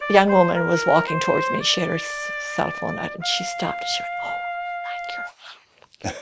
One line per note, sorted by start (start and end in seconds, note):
0.00 0.26 D5
0.27 0.54 C5
0.54 1.06 A#4
1.06 1.59 C5
1.59 3.19 D5
3.20 5.31 F5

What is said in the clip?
young woman was walking towards me. She had her s- cell phone out, and she stopped. And she went, "Oh, I like your hat."